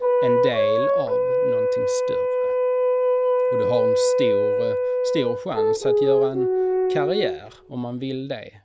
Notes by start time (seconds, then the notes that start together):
0.00 B4
0.52 C#5
1.07 B4
5.53 A4
5.81 G#4
6.33 F#4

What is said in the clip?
en del av någonting större. Och du har en stor, eh, stor chans att göra en karriär om man vill det.